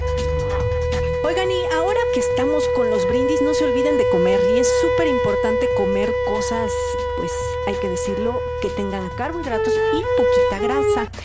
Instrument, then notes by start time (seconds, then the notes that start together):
violin
0.00 B4
9.50 A4
10.02 B4
10.57 G#4